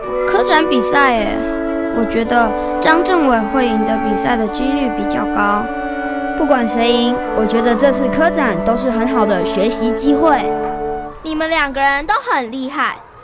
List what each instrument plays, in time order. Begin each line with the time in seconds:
0.00 bassoon B3, viola F#4, horn B4, flute D5
1.12 bassoon C#4, viola E4, horn A4, flute E5
2.22 bassoon B3, viola D4, flute F#5
3.32 bassoon A3, viola C#4, flute G5
4.44 viola D4, bassoon D4, flute F#5
5.60 bassoon C#4
6.67 bassoon B3, horn B4
7.25 bassoon A3
7.78 bassoon G3, flute E5
8.89 bassoon A3, viola C#4, horn A4
10.01 bassoon D3, viola A3, flute F#5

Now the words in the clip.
科展比赛诶，我觉得张政委会赢得比赛的几率比较高。不管谁赢，我觉得这次科展都是很好的学习机会。你们两个人都很厉害，